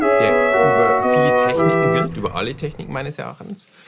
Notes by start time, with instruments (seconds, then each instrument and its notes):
0.00 tuba C#4, trombone G#4, horn C#5, trumpet E5
0.28 tuba B3
0.52 tuba A#3, trombone F#4
1.01 tuba B3, horn B4, trumpet D#5
1.54 tuba E3, trombone G4, trumpet E5